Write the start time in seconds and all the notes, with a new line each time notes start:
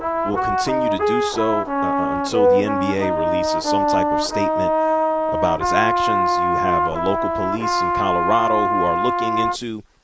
0.00 E4
0.35 F#4
0.67 D#4
0.99 G#4
1.36 E4
1.66 C#4
2.31 B3
2.63 C#4
2.99 D#4
3.63 D4
4.29 D#4
5.59 F4
6.94 E4
7.60 F4